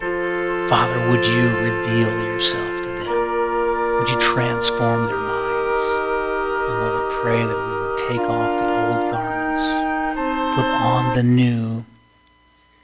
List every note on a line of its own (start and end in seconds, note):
0.00 3.05 F3
0.00 5.08 F4
0.00 3.04 A4
0.00 3.05 C5
3.05 4.07 A#3
3.05 10.15 A#4
3.05 5.08 D5
4.07 5.08 A#2
5.08 8.13 D#3
5.08 8.14 G4
5.08 8.14 D#5
8.14 9.16 D4
8.14 9.16 F4
8.14 9.12 F5
9.12 10.17 D#4
9.12 11.17 D#4
9.12 10.14 G5
10.15 11.17 C4
10.15 11.17 C5
10.15 11.17 A5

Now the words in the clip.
Father, would you reveal yourself to them? Would you transform their minds? And Lord, I pray that we would take off the old garments, put on the new